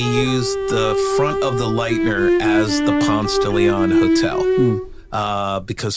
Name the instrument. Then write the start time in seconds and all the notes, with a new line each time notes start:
viola
0.00 G#4
0.26 G4
1.88 E4
2.16 F4
2.43 E4
2.67 D4
3.22 G4
3.51 F4
3.76 E4
4.31 F#4